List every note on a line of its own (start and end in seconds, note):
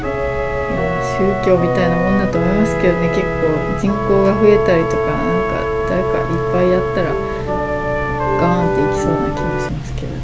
0.00 0.76 C#4
0.00 0.76 G#4
0.00 1.52 C#5
0.00 1.55 E5
0.76 1.52 A#3
0.76 2.28 F#4
1.56 2.31 B3
1.56 3.84 B4
1.56 2.32 D#5
2.31 3.83 E3
2.31 3.83 G#4
2.31 3.85 E5
3.85 7.06 A3
3.85 7.45 E4
3.85 8.58 A4
3.85 7.46 C#5
7.06 7.44 G3
7.45 8.22 F#3
7.45 9.69 D4
7.45 8.19 D5
8.19 8.97 G3
8.19 8.57 C5
8.58 9.34 G4
8.58 8.96 B4
8.97 9.69 D3
8.97 9.34 A4
9.35 9.69 F#4
9.35 9.69 B4